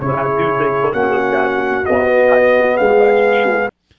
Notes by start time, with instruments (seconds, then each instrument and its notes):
0.00 tuba C#3, trombone E4, horn G#4, trumpet C#5
0.92 tuba A#3, trombone C#4, horn F#4, trumpet F#5
1.85 trombone B3, tuba B3, trumpet D#5
2.76 tuba G#3, horn G#4, trumpet F5